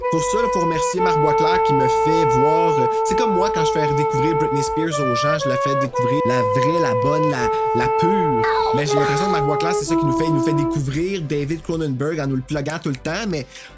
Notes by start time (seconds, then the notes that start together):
0.00 B4
0.95 A4
4.90 D5
5.37 C#5
5.92 B4
7.35 A4
8.84 G#4
9.84 E4